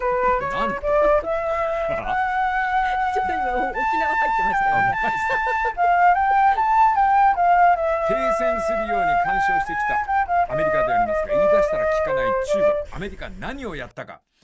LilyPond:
\new Staff \with { instrumentName = "flute" } { \time 4/4 \tempo 4 = 149 b'4 cis''4 d''4 e''4~ | e''4 fis''2.~ | fis''4~ fis''16 a''2 g''8.~ | g''16 a''2 f''4 g''8.~ |
g''16 a''4 g''4 f''4 e''8.~ | e''2 f''4 g''4 | gis''4 g''8 f''8 dis''4 f''8 dis''8 | d''4 dis''4 c''4 d''4 | }